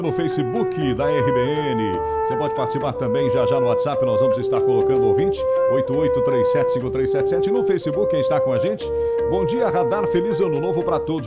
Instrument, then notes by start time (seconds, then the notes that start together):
horn
0.01 F#4
0.99 B4
1.46 A4
2.93 B4
3.91 C5
4.39 G4
5.36 C5
5.85 B4
6.83 G4
7.81 C5
8.79 A#4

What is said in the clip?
no Facebook da RBN. Você pode participar também já já no WhatsApp, nós vamos estar colocando ouvinte 88375377 no Facebook, quem está com a gente. Bom dia, Radar, feliz ano novo para todos.